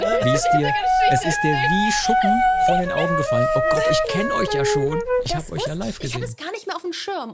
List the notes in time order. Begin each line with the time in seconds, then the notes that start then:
0.00 E5
0.19 D#5
0.40 F5
0.61 G#5
0.80 F#5
1.22 G#5
2.01 F#5
2.85 C#5
3.25 D#5
4.07 C#5
4.46 G#4
4.88 A#4
5.05 B4